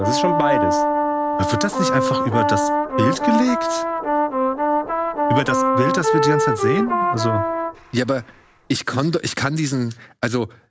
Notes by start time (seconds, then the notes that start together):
0.00 D4
1.73 C4
2.31 D4
2.89 C4
3.18 D4
3.45 E4
4.03 D4
4.30 C4
4.56 D4
4.88 E4
5.16 D4
5.45 C4
6.03 A4
6.58 G4
6.89 F4
7.17 E4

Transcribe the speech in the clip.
Das ist schon beides. Aber wird das nicht einfach über das Bild gelegt? Über das Bild, das wir die ganze Zeit sehen? Also, Ja, aber ich kann, ich kann diesen, also